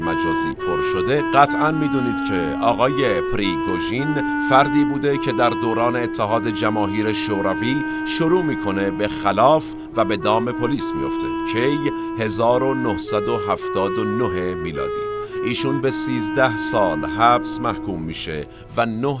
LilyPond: \new Staff \with { instrumentName = "clarinet" } { \time 4/4 \tempo 4 = 106 e'4 fis'4 e'8 d'8 cis'4~ | cis'4 fis'4 e'4 d'4~ | d'4 e'2 dis'4~ | dis'1~ |
dis'4. e'8 fis'8 dis'8 e'4~ | e'2 dis'4 gis'4 | fis'2 gis'4 fis'8 e'8 | dis'1 | }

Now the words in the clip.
مجازی پر شده. قطعا می‌دونید که آقای پریگوژین فردی بوده که در دوران اتحاد جماهیر شوروی شروع می‌کنه به خلاف و به دام پلیس میفته کی؟ 1979 میلادی. ایشون به 13 سال حبس محکوم میشه و 9